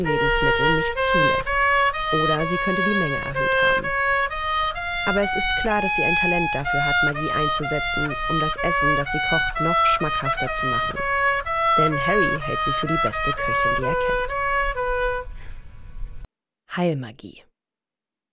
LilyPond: \new Staff \with { instrumentName = "oboe" } { \time 4/4 \tempo 4 = 126 ais'2 c''4 cis''4 | dis''4 cis''2 c''4 | cis''4 dis''4 f''4 fis''4 | gis''2 f''4 dis''4 |
f''4 dis''4 cis''4 fis''4 | e''4 dis''8 e''16 fis''16 dis''4 cis''4 | e''4 cis''4 dis''4 e''8 dis''8 | cis''4 b'4 cis''4 b'4 | }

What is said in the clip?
Lebensmitteln nicht zulässt. Oder sie könnte die Menge erhöht haben. Aber es ist klar, dass sie ein Talent dafür hat, Magie einzusetzen, um das Essen, das sie kocht, noch schmackhafter zu machen. Denn Harry hält sie für die beste Köchin, die er kennt. Heilmagie